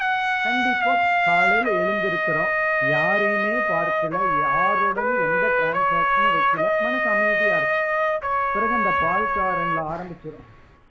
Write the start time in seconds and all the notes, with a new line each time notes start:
0.00 F#5
0.81 F5
1.64 D#5
4.11 C#5
4.97 B4
5.73 C#5
6.57 D#5
8.21 C#5